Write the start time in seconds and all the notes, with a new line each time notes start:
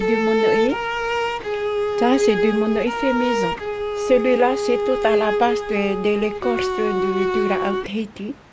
0.00 A4
0.69 A#4
1.43 G#4
2.85 A#4
3.58 G#4
6.41 F#4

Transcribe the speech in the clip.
du monoï. Ça, c'est du monoï fait maison. Celui-là, c'est tout à la base de, de l'écorce du, du Tahiti.